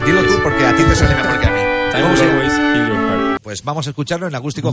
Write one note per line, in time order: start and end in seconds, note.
0.00 0.47 D4
0.00 0.49 F#4
0.00 1.45 A4
0.00 0.47 D5
0.49 0.97 C#4
0.49 0.99 E4
0.49 0.95 E5
0.95 1.47 C4
0.95 1.95 D4
0.95 1.44 F#5
1.45 1.96 B3
1.45 1.93 B4
1.45 2.41 G5
1.93 2.43 C#4
1.93 2.41 E4
1.93 3.14 A4
2.41 2.89 D4
2.41 2.90 F#5
2.89 3.37 A3
2.89 3.37 C#4
2.89 3.37 E5
3.17 3.37 G4